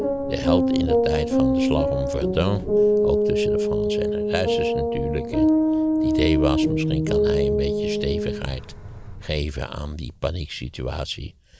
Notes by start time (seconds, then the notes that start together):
0.00 C#4
0.43 C4
0.87 A#3
1.30 C4
1.76 C#4
2.21 F#3
2.67 G#3
4.43 A#3
5.32 D#4
6.63 D#3
7.06 G#3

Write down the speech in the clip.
De held in de tijd van de slag om Verdun, ook tussen de Fransen en de Duitsers natuurlijk. En het idee was, misschien kan hij een beetje stevigheid geven aan die panieksituatie